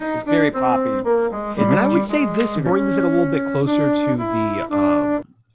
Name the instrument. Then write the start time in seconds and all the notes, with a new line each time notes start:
bassoon
0.00 D#4
0.25 D4
0.53 C4
1.04 A#3
1.31 G#3
1.55 G3
2.08 G#3
2.63 C#4
3.65 D4
4.17 E4
4.69 D4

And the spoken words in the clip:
It's very poppy. It's- and I would you- say this you- brings it a little bit closer to the um